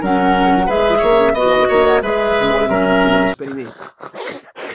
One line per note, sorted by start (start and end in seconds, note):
0.00 0.68 F#3
0.00 0.67 C#4
0.00 0.66 A#4
0.00 0.70 F#5
0.66 1.01 G#3
0.66 1.33 G#4
0.66 0.98 B4
0.66 1.34 E5
0.98 1.33 A#3
0.98 1.31 C#5
1.33 1.66 B3
1.33 2.02 F#4
1.33 1.67 D#5
1.33 2.01 D#5
1.68 2.01 A#3
1.68 2.01 C#5
2.01 2.68 G#3
2.01 2.67 G#4
2.01 2.68 B4
2.01 3.34 E5
2.67 3.34 F#3
2.67 3.34 C#4
2.67 3.34 A#4